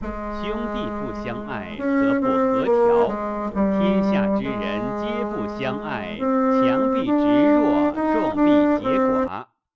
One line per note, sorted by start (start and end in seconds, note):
0.01 1.77 G#3
1.77 2.21 C#4
2.21 2.65 C4
2.65 3.06 A#3
3.06 3.51 G#3
3.54 4.42 G3
4.42 6.18 G#3
6.18 7.05 C4
7.05 7.93 D4
7.95 8.35 D#4
8.35 8.79 D4
8.83 9.27 C4